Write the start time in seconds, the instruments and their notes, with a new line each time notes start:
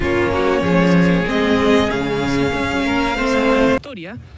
0.00 cello A#3, viola C#4, violin F4 C#5
0.33 violin F#4
0.61 cello F3, violin G#4
1.26 cello G#3, viola C4, violin D#5
1.89 cello C#3, viola C#4, violin F5
2.52 cello C#4
2.85 violin A#4
3.15 cello A3, viola C4, violin C5